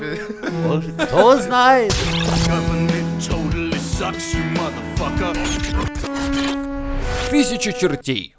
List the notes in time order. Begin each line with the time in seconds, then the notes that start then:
0.00 G#3
0.50 E3
1.00 B3
2.01 E3
4.01 E4
5.01 D4
6.00 C#4
7.01 B3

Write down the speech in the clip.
принципе... Может, кто знает. Тысячу чертей.